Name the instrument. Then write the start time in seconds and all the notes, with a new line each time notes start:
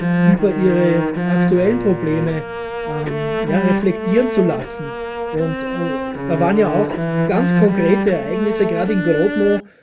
cello
0.00 F3
0.37 D#3
1.15 F3
1.52 A#2
2.29 A#3
3.09 A3
3.47 G3
3.81 A3
4.63 A#3
5.38 C4
6.15 C#3
6.50 D3
6.96 E3
7.31 F3
7.68 G3
8.09 A3
8.86 D4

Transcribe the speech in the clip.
über ihre aktuellen Probleme ähm, ja, reflektieren zu lassen. Und äh, da waren ja auch ganz konkrete Ereignisse, gerade in Grodno,